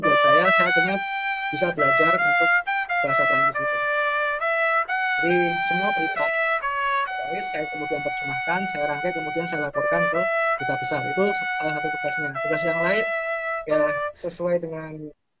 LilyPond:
\new Staff \with { instrumentName = "trumpet" } { \time 4/4 \tempo 4 = 136 d''4 e''8 fis''8 g''2 | e''4 f''4 g''8 f''8 e''4 | d''2 e''4 fis''4 | g''2 e''4 cis''4 |
fis''1~ | fis''2 d''4 e''4 | fis''1 | e''2. d''4 | }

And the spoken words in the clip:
buat saya saya akhirnya bisa belajar untuk bahasa Perancis itu. Jadi semua berita saya kemudian terjemahkan saya rangkai kemudian saya laporkan ke duta besar. Itu salah satu tugasnya. Tugas yang lain ya sesuai dengan